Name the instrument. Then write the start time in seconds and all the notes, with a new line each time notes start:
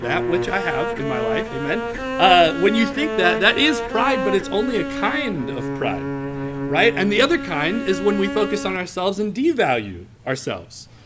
cello
0.01 A#2
0.48 A#3
0.98 A3
1.45 A#3
1.97 C4
2.45 C#4
2.95 A3
3.42 A#3
3.89 C4
4.40 C#4
5.35 C#3
7.29 C#4